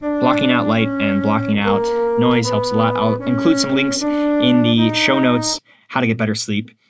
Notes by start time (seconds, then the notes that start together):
0.01 D4
0.76 C#4
1.63 A#3
2.42 B3
3.18 C#4
3.99 D4
4.76 D#4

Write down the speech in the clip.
blocking out light and blocking out noise helps a lot. I'll include some links in the show notes how to get better sleep.